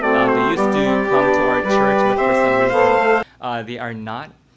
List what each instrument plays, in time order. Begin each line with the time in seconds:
0.00 bassoon A3, saxophone C4, violin F#4, trumpet D5
0.27 trumpet C5
0.53 bassoon G3, saxophone B3, violin G4, trumpet D5
0.81 saxophone C4
1.08 bassoon B3, saxophone D4
1.63 bassoon G3, saxophone G4, violin B4
2.16 bassoon C4, violin C5, trumpet E5
2.69 bassoon B3, saxophone A4, trumpet F5
2.98 bassoon A3